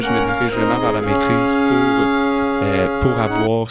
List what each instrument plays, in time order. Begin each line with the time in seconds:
0.00 double bass A#3, saxophone C#4, clarinet A#4, oboe F#5
0.26 oboe F5
0.50 double bass C4, saxophone D#4, oboe D#5
0.77 clarinet G#4
1.01 saxophone C#4, double bass C#4, oboe F5
3.25 saxophone D#4, oboe F#5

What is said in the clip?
je me dirige vraiment vers la maîtrise pour euh, pour avoir